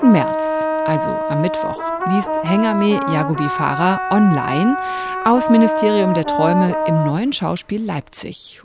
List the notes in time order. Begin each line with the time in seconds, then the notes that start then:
0.00 D#4
1.78 E4
2.00 F#4
2.26 D#4
2.44 E4
2.89 C#4
3.34 F#4
5.35 D#4
6.24 D4
6.70 D#4